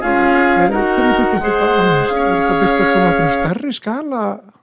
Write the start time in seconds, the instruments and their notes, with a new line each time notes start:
0.00 bassoon C#4, clarinet F4, oboe G#4, flute F5
0.69 bassoon D#4, clarinet F#4, oboe A#4, flute F#5
1.39 bassoon G#3, clarinet G#4, oboe C5
2.08 bassoon C#4, flute F5
2.15 oboe C#5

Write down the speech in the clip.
mm -hmm. Eh, hvernig byrtist þetta annars? Er þetta byrtast svona okkur stærri skala?